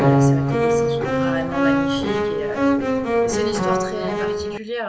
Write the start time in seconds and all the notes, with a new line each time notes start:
0.00 C#3
0.50 A#3
1.04 C4
1.51 C#4
2.04 G#3
2.54 C#4
2.80 C4
3.04 A#3
3.31 G#3
3.57 F#3
4.07 G#3